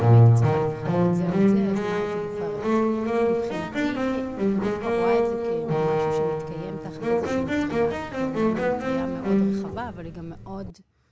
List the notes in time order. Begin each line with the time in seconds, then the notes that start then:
0.00 A#2
0.43 D#3
0.86 F3
1.31 G3
1.74 G#3
2.63 A3
3.06 A#3
3.50 D#4
3.74 D4
3.95 C4
4.37 G3
4.62 G#3
4.81 A#3
5.69 D#3
7.01 A#3
7.25 C4
7.47 D4
7.71 A#3
7.91 D#4
8.12 C4
8.34 A3
8.57 B3
8.79 C4
9.23 G3